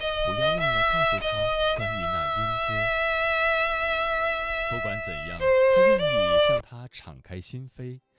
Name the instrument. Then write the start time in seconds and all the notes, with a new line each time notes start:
violin
0.00 D#5
0.59 E5
1.21 D#5
1.79 E5
5.39 C5
5.99 D5